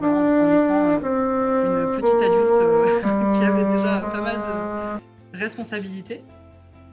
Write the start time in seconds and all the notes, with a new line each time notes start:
0.00 D4
1.01 C4
2.01 A#3
3.01 G3
4.00 G#3